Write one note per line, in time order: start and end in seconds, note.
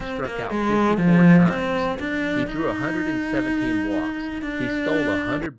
0.00 0.24 C4
0.25 0.50 A#3
0.50 0.97 G#3
0.97 1.47 F3
1.48 1.98 C4
1.99 2.47 D4
2.47 4.42 D#4
4.42 5.41 D4